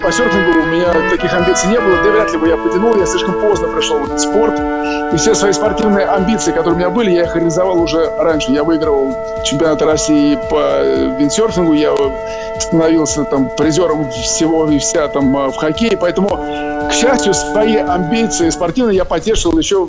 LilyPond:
<<
  \new Staff \with { instrumentName = "flute" } { \time 4/4 \tempo 4 = 103 b'2 e''4 d''4 | cis''2. fis''4~ | fis''1 | e''1~ |
e''1~ | e''1~ | e''1 | fis''1 | }
  \new Staff \with { instrumentName = "oboe" } { \time 4/4 gis'4. a'8 b'4 gis'4 | a'1~ | a'1~ | a'1~ |
a'1~ | a'1~ | a'1~ | a'1 | }
  \new Staff \with { instrumentName = "clarinet" } { \time 4/4 e'2 b4 e'4~ | e'2. d'4~ | d'1 | cis'1~ |
cis'1~ | cis'1~ | cis'1 | d'1 | }
  \new Staff \with { instrumentName = "bassoon" } { \time 4/4 e4. fis8 gis4 e4 | a2. d'4~ | d'4 d2. | a1~ |
a1~ | a1~ | a1 | d1 | }
>>